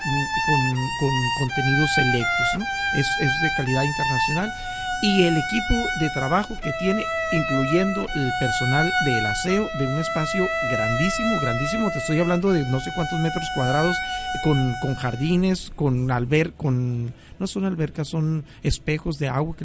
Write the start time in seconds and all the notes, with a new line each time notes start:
0.00 A5
0.75 A#5
1.49 G5
2.19 F5
2.59 G5
3.66 A5
4.42 F#5
6.62 E5
8.07 F#5
9.48 E5
12.46 F#5